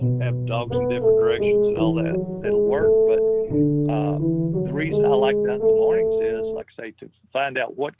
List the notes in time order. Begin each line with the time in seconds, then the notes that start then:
0.00 B2
0.70 B3
1.01 A3
1.39 G#3
1.76 E3
2.10 F#3
2.43 G#3
2.79 A3
3.50 D3
4.19 E3
4.53 F#3
4.91 G#3
5.59 A3